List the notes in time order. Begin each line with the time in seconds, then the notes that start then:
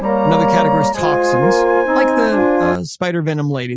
0.00 G3 A#3 C#5 A#5
0.92 G#3 F4 C5 G#5
1.40 A#3
1.84 C4 D#4
2.29 D4 F4